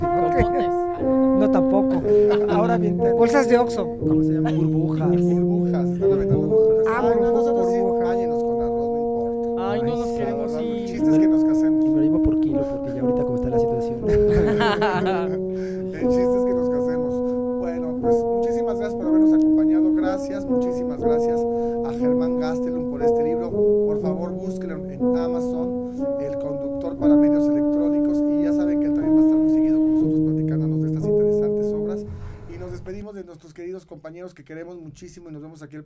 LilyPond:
\new Staff \with { instrumentName = "tuba" } { \time 4/4 \tempo 4 = 60 f'4 c'4 gis8 f8 ais4 | dis4 f4 g8 a8 ais4~ | ais2. dis'4~ | dis'8 cis'8 b8 ais8 gis4 fis4 |
b2 ais4 dis'4 | cis'8 b8 ais4 b4 ais8 gis8 | fis4 b4 cis'4 d'4~ | d'4 dis'4 dis4 gis4 | }